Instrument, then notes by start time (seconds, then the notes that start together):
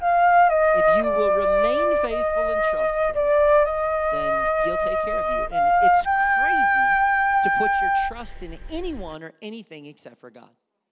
flute
0.00 F5
0.49 D#5
1.03 D5
2.09 D#5
3.14 D5
3.65 D#5
5.50 F5
6.04 G5